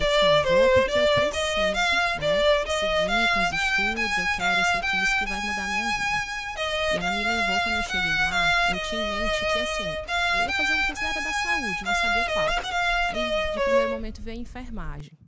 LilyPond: \new Staff \with { instrumentName = "violin" } { \time 4/4 \tempo 4 = 137 d''4 c''4 d''4 dis''4 | f''4 d''4 dis''4 f''4 | g''4 gis''4 f''4 g''4 | gis''2. dis''4 |
f''2 fis''4 f''4 | dis''2. f''4 | g''4 gis''2 f''4 | dis''8 f''16 fis''16 f''4 dis''4 cis''4 | }